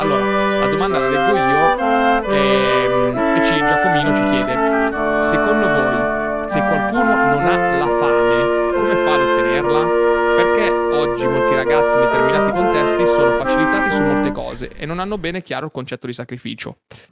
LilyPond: <<
  \new Staff \with { instrumentName = "flute" } { \time 4/4 \tempo 4 = 134 d''2 e''8 f''8 g''4 | f''4 d''2 e''4 | fis''4 e''2 d''4~ | d''2.~ d''8 f''8~ |
f''4. d''2 c''8~ | c''4. d''2~ d''8~ | d''4 c''4 d''4 dis''4 | f''8 dis''8 d''4 c''4 ais'4 | }
  \new Staff \with { instrumentName = "oboe" } { \time 4/4 b'2 c''4 d''4 | c''4 b'2 a'4~ | a'4 b'4 a'8 g'8 fis'4~ | fis'2~ fis'8 g'4 f'8~ |
f'8 a'4 ais'2 c''8~ | c''4. ais'2~ ais'8~ | ais'4 c''4 ais'2 | c''4 ais'4 g'2 | }
  \new Staff \with { instrumentName = "clarinet" } { \time 4/4 g'1 | c'4 g'2 e'4 | d'2 cis'4 a4~ | a2~ a8 ais4 c'8~ |
c'8 f'2.~ f'8~ | f'1~ | f'2. g'4 | f'2 dis'4 d'4 | }
  \new Staff \with { instrumentName = "bassoon" } { \time 4/4 g2 c'4. b8 | a4 g4 b4 cis'4 | d'4 g4 a4 d4~ | d2~ d8 g4 a8~ |
a8 f4 ais2 a8~ | a4. ais2~ ais8~ | ais4 a4 ais4 a8 g8 | a4 ais4 c'4 g4 | }
>>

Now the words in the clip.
Allora, la domanda la leggo io ehm, e ci, Giacomino ci chiede, secondo voi, se qualcuno non ha la fame, come fa ad ottenerla? Perché oggi molti ragazzi in determinati contesti sono facilitati su molte cose e non hanno bene chiaro il concetto di sacrificio.